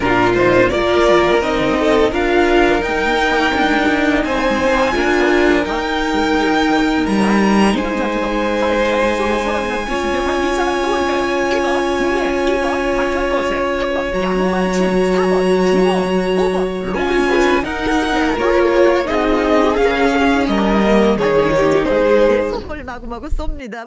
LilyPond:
<<
  \new Staff \with { instrumentName = "violin" } { \time 4/4 \tempo 4 = 85 ais'8 c''8 d''4 dis''4 f''4 | g''2 gis''2 | g''2 ais''4 gis''4~ | gis''1~ |
gis''1 | ais''1 | gis''4 fis''4 cis''4 dis''4 | f''4 dis''4 cis''4 c''4 | }
  \new Staff \with { instrumentName = "violin" } { \time 4/4 f'4 ais'4. a'8 ais'4~ | ais'2 c''4 ais'4~ | ais'2. c''4~ | c''2 cis''2~ |
cis''1~ | cis''1~ | cis''8 b'8 ais'2 gis'4~ | gis'4 ais'4 gis'8 g'8 gis'4 | }
  \new Staff \with { instrumentName = "viola" } { \time 4/4 d'8 dis'8 f'4 dis'4 f'4 | dis'2. f'4 | dis'1~ | dis'2 f'2~ |
f'1 | fis'1 | f'4 dis'4 f'4 dis'4 | cis'4. ais8 dis'2 | }
  \new Staff \with { instrumentName = "cello" } { \time 4/4 ais,4 ais4 c'4 d'4 | dis'4 d'4 c'4 d'4 | dis'2 g4 gis4~ | gis2 cis'2~ |
cis'1 | fis1 | cis'4 dis'4 ais4 c'4 | cis'4 g4 dis4 gis4 | }
>>